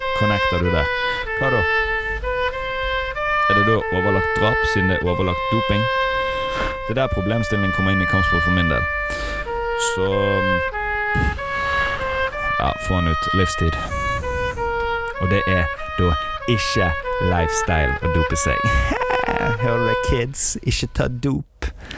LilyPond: \new Staff \with { instrumentName = "oboe" } { \time 4/4 \tempo 4 = 95 c''4 b'4 a'4. b'8 | c''4 d''4 a'2 | c''2. d''4~ | d''2. ais'4 |
c''4 gis'4 cis''4 c''8 d''8 | dis''2 cis''8 b'8 ais'4 | cis''4 dis''4 cis''4 b'8 a'8 | gis'8 b'8 cis''4 b'8 ais'8 b'4 | }